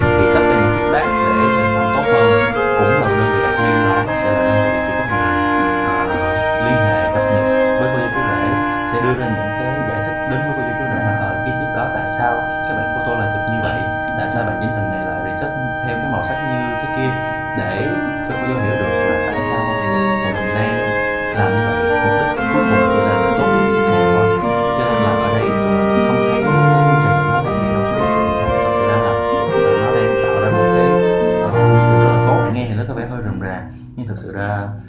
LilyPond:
<<
  \new Staff \with { instrumentName = "clarinet" } { \time 4/4 \tempo 4 = 59 ais'4 f''2 g''4 | gis''2 g''4 gis''4~ | gis''4 g''2.~ | g''1~ |
g''2~ g''16 gis''8. ais''4 | gis''4 g''4 f''2 | d''4 dis''4 f''4 dis''4 | d''4 c''2 ais'4 | }
  \new Staff \with { instrumentName = "violin" } { \time 4/4 f'4 c''4 cis''8 c''8 ais'4 | c''4 ais'2 c''4 | ais'1~ | ais'1~ |
ais'2 c''4 cis''4 | c''4 ais'4 c''8 ais'8 a'4 | ais'2.~ ais'8 c''8~ | c''8 ais'4. a'4 f'4 | }
  \new Staff \with { instrumentName = "trombone" } { \time 4/4 d'4 f'4 ais'8 gis'8 g'8 f'8 | dis'4 f'4 dis'2 | f'4 dis'2.~ | dis'1~ |
dis'1~ | dis'4. d'8 c'4 f'4~ | f'4 g'4 f'4 g'8 f'8~ | f'4 g'4 f'8 dis'8 d'4 | }
  \new Staff \with { instrumentName = "double bass" } { \time 4/4 ais4 a4 ais4 dis'8 d'8 | c'4 d'4 dis'4 c'4 | d'4 dis'2 dis4~ | dis1 |
dis'4. d'8 c'8 ais8 gis8 g8 | gis4 ais4 a4 g8 f8 | ais8 a8 g4 d4 g8 a8 | ais4 dis4 f4 ais,4 | }
>>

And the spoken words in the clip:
thì tất cả những feedback để sản phẩm tốt hơn cũng là đơn vị admin đó sẽ là đơn vị chịu trách nhiệm uh, liên hệ cập nhật với cô dâu chú rể sẽ đưa ra những cái giải thích đến với cô dâu chú rể là ở chi tiết đó tại sao các bạn photo là chụp như vậy tại sao bạn chỉnh hình này lại retouch theo cái màu sắc như thế kia để cho cô dâu hiểu được là tại sao tụi mình đang làm như vậy. Mục đích cuối cùng chỉ là để tốt nhất khách hàng thôi. Cho nên là ở đây tụi mình không thấy cái quy trình này nó đang gây ra một cái bất tiện gì hết. Thật sự ra là uh, nó đang tạo ra một cái uh, quy trình rất là tốt. Nghe thì nó có vẻ hơi rườm rà nhưng thật sự ra